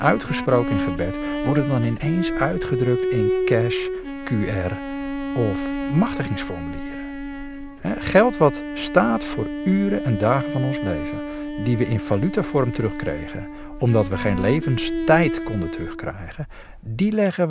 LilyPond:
\new Staff \with { instrumentName = "viola" } { \time 4/4 \tempo 4 = 119 cis'8 b8 cis'4 d'2 | e'4 fis'2. | cis'1~ | cis'2.~ cis'8 d'8~ |
d'1~ | d'1~ | d'2.~ d'8 cis'8 | b4 e'2. | }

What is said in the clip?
uitgesproken in gebed, worden dan ineens uitgedrukt in cash, QR of machtigingsformulieren. Geld wat staat voor uren en dagen van ons leven, die we in valutavorm terugkregen, omdat we geen levenstijd konden terugkrijgen, die leggen